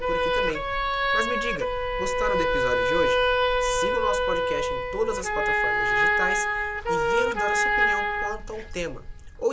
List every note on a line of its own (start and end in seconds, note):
0.00 0.53 B4
0.54 1.59 C#5
1.59 5.24 B4
5.24 6.82 G#4
6.85 7.35 A#4
7.35 8.40 G#4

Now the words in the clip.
por aqui também. Mas me diga, gostaram do episódio de hoje? Siga o nosso podcast em todas as plataformas digitais e venha nos dar a sua opinião quanto ao tema. Ou